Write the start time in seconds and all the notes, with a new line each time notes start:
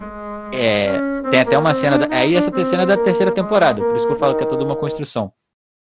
0.00 G#3
0.84 C#4
1.23 C4
1.45 A#3
1.66 C4
1.88 D4
2.08 D#4
2.33 D4
2.51 C4
2.93 A#3
3.38 G#3
3.78 A#3
4.17 D#3